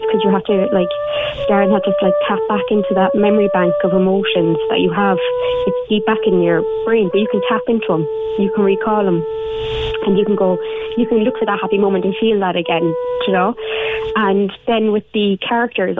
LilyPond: \new Staff \with { instrumentName = "horn" } { \time 4/4 \tempo 4 = 133 a'4 d''2 cis''4 | d''4 a'8 b'8 cis''4 d''4~ | d''4 a'2 b'4~ | b'4 a'2~ a'8 b'16 cis''16 |
b'4 a'2.~ | a'1~ | a'1 | b'2 a'2 | }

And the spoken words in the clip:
because you have to like Darren had to like tap back into that memory bank of emotions that you have. It's deep back in your brain, but you can tap into them. You can recall them and you can go you can look for that happy moment and feel that again you know? And then with the characters